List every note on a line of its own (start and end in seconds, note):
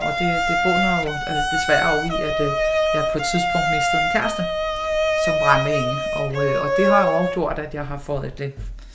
0.00 1.05 F5
1.07 2.09 F#5
2.09 3.14 D#5
3.18 4.21 F5
4.21 6.31 D#5
6.33 7.39 C#5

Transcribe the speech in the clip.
og det, det bunder jo øh, desværre over i, at øh, jeg på et tidspunkt mistede en kæreste, som brændte inge. Og, øh, og det har jo også gjort, at jeg har fået et,